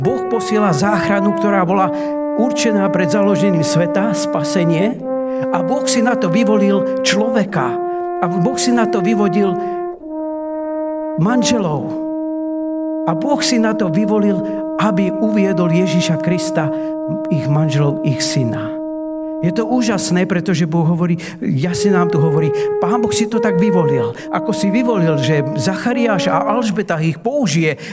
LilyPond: \new Staff \with { instrumentName = "horn" } { \time 4/4 \tempo 4 = 72 fis'4 e'4 d'2~ | d'2 c'2~ | c'4 f'2. | dis'4. d'8 dis'2~ |
dis'1~ | dis'1~ | dis'2 gis'2 | ais'4 dis'2 cis'4 | }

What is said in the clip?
Boh posiela záchranu, ktorá bola určená pred založením sveta, spasenie. A Boh si na to vyvolil človeka. A Boh si na to vyvodil manželov. A Boh si na to vyvolil, aby uviedol Ježiša Krista, ich manželov, ich syna. Je to úžasné, pretože Boh hovorí, jasne nám tu hovorí, Pán Boh si to tak vyvolil. Ako si vyvolil, že Zachariáš a Alžbeta ich použije